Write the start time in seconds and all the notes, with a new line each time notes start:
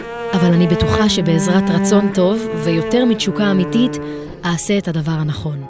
0.00 A#3
0.53 A3
1.06 G3
2.13 A3
3.19 D3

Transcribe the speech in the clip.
אבל אני בטוחה שבעזרת רצון טוב, ויותר מתשוקה אמיתית, אעשה את הדבר הנכון.